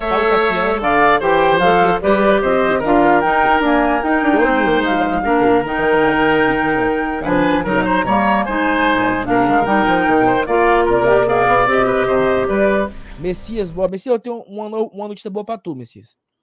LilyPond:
<<
  \new Staff \with { instrumentName = "flute" } { \time 4/4 \tempo 4 = 149 e''2 f''4 g''4 | f''4 d''4 dis''4 f''4 | g''4 gis''4 g''2 | f''2 g''2~ |
g''2 gis''4 ais''4~ | ais''4 gis''2 f''4 | g''2 f''4 d''4 | f''4 dis''2 d''4 | }
  \new Staff \with { instrumentName = "oboe" } { \time 4/4 cis''2 d''4 c''4~ | c''4 b'4 c''4 ais'4~ | ais'2. c''4~ | c''4 ais'2.~ |
ais'2 b'4 ais'8 c''8 | cis''4 c''2 ais'4~ | ais'4. c''8 d''4 ais'4 | d''4. b'8 c''4 b'4 | }
  \new Staff \with { instrumentName = "clarinet" } { \time 4/4 a'2. g'4 | a'4 g'2 f'4 | dis'4 ais4 dis'2~ | dis'4 d'4 dis'2~ |
dis'2 d'4 dis'4 | ais4 dis'2 d'4 | dis'2 f'4. g'8 | gis'4 g'2. | }
  \new Staff \with { instrumentName = "bassoon" } { \time 4/4 a2 d4 e4 | f4 g4 c'4 d'4 | dis'4 d'4 dis'8 d'8 c'8 ais8 | gis4 ais4 dis2~ |
dis2 f4 fis4 | g4 gis2 ais8 gis8 | g8 f8 dis4 ais2~ | ais8 b8 c'4 c4 g4 | }
>>